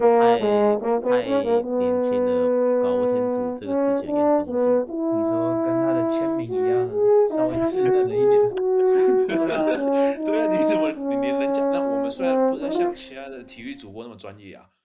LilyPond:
\new Staff \with { instrumentName = "horn" } { \time 4/4 \tempo 4 = 148 ais4 gis4 ais8 b8 cis'8 ais8 | b1~ | b4 cis'4 d'4 b4 | e'1 |
fis'4 gis'4 dis'8 e'8 fis'4 | gis'4 fis'2 e'8 dis'8 | cis'4 dis'2 cis'4~ | cis'2 c'4 cis'16 dis'16 f'8 | }